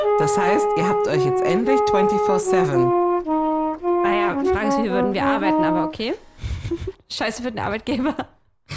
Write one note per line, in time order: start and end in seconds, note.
0.00 1.08 G#4
1.08 1.62 F#4
1.62 2.42 G#4
2.42 2.68 F#4
2.68 3.22 F4
3.22 3.76 D#4
3.79 4.31 F4
4.31 4.43 C#4
4.43 4.56 F#4
4.58 4.85 C#4
4.86 5.13 B3
5.15 5.40 C#4
5.40 5.94 D#4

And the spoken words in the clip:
Das heißt, ihr habt euch jetzt endlich 24-7. Naja, Frage ist, wie würden wir arbeiten, aber okay. Scheiße für den Arbeitgeber.